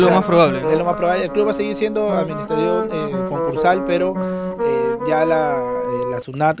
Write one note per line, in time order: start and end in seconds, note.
0.00 0.19 A#3
0.19 0.39 G#3
0.45 0.61 F#3
0.61 0.81 D#3
0.83 1.24 G#3
1.24 2.07 C#3
2.07 2.28 F#3
2.28 2.47 G#3
2.47 2.88 A3
2.88 3.09 G#3
3.10 3.31 F#3
3.31 3.52 E3
3.54 3.70 D#3
3.70 4.11 C#3
4.14 4.55 F#3
4.57 4.97 A#3
4.97 6.22 B3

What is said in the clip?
lo sea, más probable, ¿no? Es lo más probable. El club va a seguir siendo administración eh, concursal, pero ya la, la SUNAT,